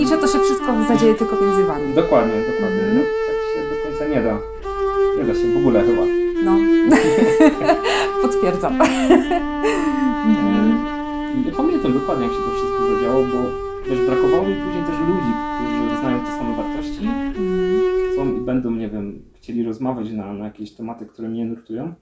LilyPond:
\new Staff \with { instrumentName = "viola" } { \time 4/4 \tempo 4 = 104 g'4 d'4 g'4 a'4~ | a'1 | g'4 f'2 e'4 | a'4 g'2 c'4 |
d'1 | g'1 | fis'4 d'2.~ | d'4. cis'8 fis'2 | }